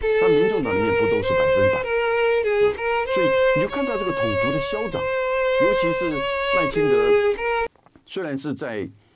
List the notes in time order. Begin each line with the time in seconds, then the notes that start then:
0.01 A4
0.63 A#4
1.22 C5
1.83 A#4
2.43 G#4
2.77 A#4
3.06 C5
3.69 C#5
4.91 C5
6.11 C#5
6.73 G#4
7.37 A#4